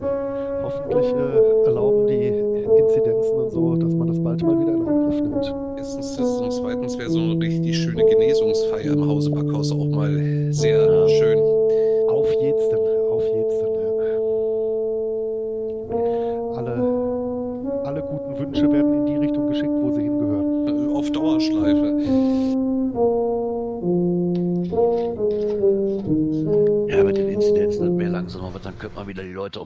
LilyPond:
\new Staff \with { instrumentName = "tuba" } { \time 4/4 \tempo 4 = 68 cis'4 b8 a8 gis4 a4 | e4 e'8 d'8 cis'4 b4 | e4 a4 d2 | a1~ |
a2 ais4 b4 | cis'4 d'2. | dis'8 d'8 c'4 ais4 f4 | ais8 gis8 g8 dis8 gis8 g8 gis8 f8 | }